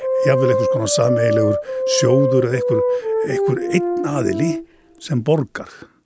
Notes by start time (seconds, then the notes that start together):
0.00 C5
0.83 D5
1.65 C5
2.49 B4
3.02 A4
3.28 G4
3.55 F4
4.10 E4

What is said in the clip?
jáfnvel einhvers konar sameilegur sjóður eða einhver einn aðili sem borgar